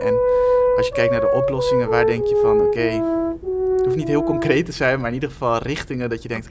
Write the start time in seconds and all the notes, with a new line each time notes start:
0.00 B4
0.92 C#5
1.55 B4
1.85 A4
2.16 G#4
2.76 E4
3.42 F#4
3.99 E4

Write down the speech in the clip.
En als je kijkt naar de oplossingen, waar denk je van... Oké, het hoeft niet heel concreet te zijn, maar in ieder geval richtingen dat je denkt...